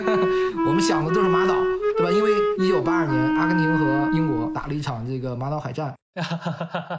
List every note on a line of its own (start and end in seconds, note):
0.00 0.51 F#4
0.53 1.04 E4
1.05 1.79 F#4
1.79 1.92 G#4
1.93 2.05 A4
2.05 2.56 G#4
2.56 2.81 F#4
2.82 3.05 E4
3.05 4.58 D#4